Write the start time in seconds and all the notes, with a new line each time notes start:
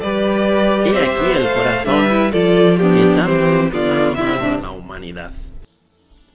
0.00 G3 G4 B4 D5
0.92 C4 C5 E5
1.16 B3
1.39 A3 A4 F5
1.84 G3 D4 B4 E5
2.09 E4
2.31 F3 F4 A4 D5
2.77 B3 D4 G4
3.23 E3 C4 G4 C5
3.71 D3 B3 F4 D5
4.14 C3 C4 E4 E5
4.39 D4